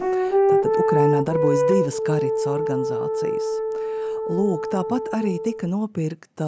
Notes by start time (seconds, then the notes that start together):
0.00 F#4
0.30 G4
0.62 A4
1.27 B4
1.91 A4